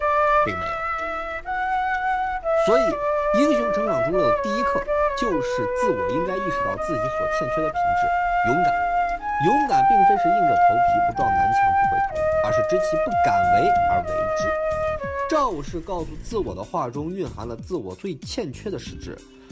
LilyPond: \new Staff \with { instrumentName = "flute" } { \time 4/4 \tempo 4 = 124 d''4 e''2 fis''4~ | fis''4 e''4 d''2 | e''8 d''8 cis''4 d''8 cis''8 b'4~ | b'4 cis''4 dis''2 |
f''2. gis''4 | g''4 f''2 g''4~ | g''4 dis''2 f''4~ | f''4 dis''2 cis''4 | }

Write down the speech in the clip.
并没有。所以，英雄成长中的第一课。就是自我应该意识到自己所欠缺的品质，勇敢。勇敢并非是硬着头皮不撞南墙不回头，而是知其不敢为而为之。赵武士告诉自我的话中蕴含了自我最欠缺的实质：